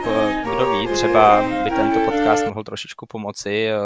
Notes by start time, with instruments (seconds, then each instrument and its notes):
0.00 double bass C4, viola D#4, violin D#5, flute G#5
0.42 double bass A#3, viola G4, violin C#5, flute A#5
0.85 double bass G#3, viola F4, violin C5, flute G#5
1.05 double bass A#3
1.26 double bass C4, viola D#4, flute G5
1.49 flute F5
1.67 double bass C#4, viola E4, violin A#4, flute G5
1.90 violin A4
2.08 double bass D4, viola D4, flute F5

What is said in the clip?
Eh, kdo ví, třeba by tento podcast mohl trošičku pomoci